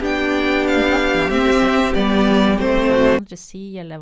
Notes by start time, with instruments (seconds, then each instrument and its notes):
0.00 cello B3, viola D4, violin G4 G5
0.66 violin F5
1.29 viola C4, cello C4, violin E5
1.94 cello G3, viola B3, violin D5
2.58 cello A3, viola C4, violin C5
2.90 violin F#4